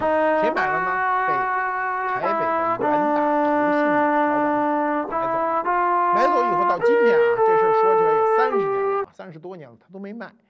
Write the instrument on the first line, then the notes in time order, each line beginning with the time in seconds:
trombone
0.00 D#4
0.55 F#4
2.23 E4
2.81 D4
5.11 E4
5.64 F4
6.80 A#4
7.36 A4
8.49 G4